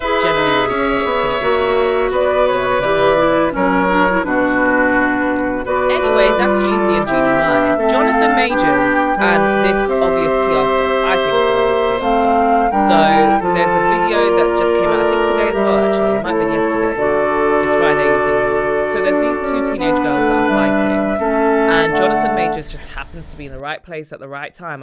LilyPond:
<<
  \new Staff \with { instrumentName = "flute" } { \time 4/4 \tempo 4 = 85 e''2. d''8 cis''8 | d''4 cis''4 b'2 | d''2 e''4. f''8 | g''2 e''2~ |
e''4 f''4 g''4 a''4 | d''2 e''4 cis''4 | d''1 | fis''4 e''2 fis''4 | }
  \new Staff \with { instrumentName = "oboe" } { \time 4/4 b'4 cis''2 b'4~ | b'4 ais'4 fis'2 | b'4. a'8 g'4 a'4 | g'4 b'4 c''2~ |
c''2 ais'4 a'4 | ais'2. a'4~ | a'1 | b'2 a'2 | }
  \new Staff \with { instrumentName = "clarinet" } { \time 4/4 gis'2 fis'2 | g'8 e'8 cis'8 d'16 e'16 d'2 | fis'4 f'4 e'8 d'8 c'4 | d'4 g'2.~ |
g'4 c'4 d'8 e'8 f'4~ | f'2 g'4 e'4 | fis'1 | d'2 cis'4 a4 | }
  \new Staff \with { instrumentName = "bassoon" } { \time 4/4 e'8 dis'8 cis'8 b8 ais4 b4 | e4 fis4 b,2 | b8 a8 g4 c'8 b8 a4 | b4 g4 c'2 |
ais4 a4 g4 f4 | ais4 a4 g4 a4 | d2. d'8 cis'8 | b8 a8 g4 a4 d4 | }
>>